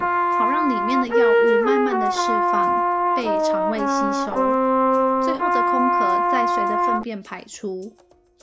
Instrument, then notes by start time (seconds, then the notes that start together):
trombone
0.00 F4
1.11 A#4
1.64 G#4
1.91 F#4
2.16 F4
3.24 D#4
3.76 C#4
4.34 C4
5.39 F4